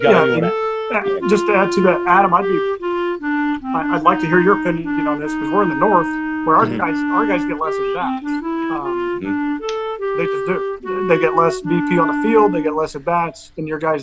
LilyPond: \new Staff \with { instrumentName = "clarinet" } { \time 4/4 \tempo 4 = 150 ais'4 a'4. g'8 f'4~ | f'2 g'4 f'4 | d'4 c'8 d'8 dis'2 | d'4 dis'2.~ |
dis'4 d'2 g'4 | c'8 d'8 e'4 f'4 d'4 | a'4 g'2 fis'4~ | fis'4 d'2. | }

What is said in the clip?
got yeah, to uh, yeah. Just to add to that, Adam, I'd be, I, would like to hear your opinion on this because we're in the north where our mm-hmm. guys, our guys get less at bats. Um, mm-hmm. They just do. They get less BP on the field. They get less at bats than your guys